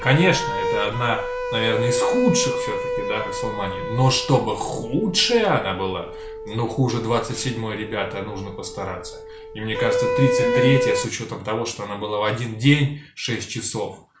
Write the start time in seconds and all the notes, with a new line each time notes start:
0.00 A#4
0.92 B4
4.45 A4
9.74 B4